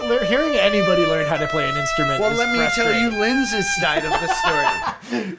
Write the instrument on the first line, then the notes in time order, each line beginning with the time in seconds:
violin
0.00 D5
1.35 E5
2.21 F5
3.10 G5
3.99 A5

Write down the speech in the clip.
lear- hearing anybody learn how to play an instrument. Well, let me tell you. Linz's side of the story.